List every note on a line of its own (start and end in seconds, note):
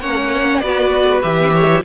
0.00 0.61 A#3
0.00 0.62 C#4
0.00 0.61 C#5
0.00 0.59 F#5
0.59 1.22 B3
0.59 1.22 F#4
0.59 1.53 B4
0.59 1.20 D5
1.22 1.81 E3
1.22 1.81 G4
1.22 1.81 E5
1.53 1.81 C#5